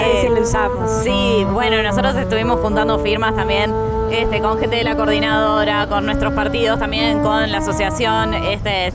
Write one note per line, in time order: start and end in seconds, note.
0.00 0.24 B3
0.24 0.50 A#3
0.50 0.77 B3
0.78 1.04 A3
1.05 1.58 G3
1.58 1.84 A3
1.87 2.12 G3
2.12 2.39 F#3
2.40 2.67 E3
2.68 3.19 D3
3.19 4.80 A3
4.80 5.87 D4
5.88 6.95 C#4
6.95 7.48 D4
7.48 8.01 D#4
8.01 8.55 E4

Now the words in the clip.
veces la usamos. Sí, bueno, nosotros estuvimos juntando firmas también este, con gente de la coordinadora, con nuestros partidos también, con la asociación. Este,